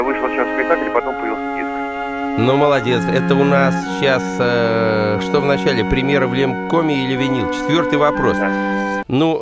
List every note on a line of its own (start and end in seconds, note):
0.00 0.95 C4
0.00 0.97 D#4
0.00 3.83 G#4
0.00 0.98 D#5
0.96 2.86 C#4
0.96 7.15 C#4
0.96 2.88 F5
2.87 3.82 F3
2.87 3.82 G#5
3.82 7.17 F#3
3.82 7.13 A#4
3.82 8.10 F#5
7.13 8.12 B3
7.13 9.03 D4
7.13 9.03 B4
8.12 9.03 G3
8.12 9.03 G5